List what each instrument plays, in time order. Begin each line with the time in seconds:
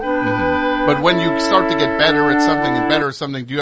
0.00 bassoon B3, clarinet D4, oboe B4, flute G5
1.04 bassoon C#4, clarinet E4, oboe A4, flute E5
2.03 clarinet D4, bassoon D4, flute F#5
2.58 clarinet E4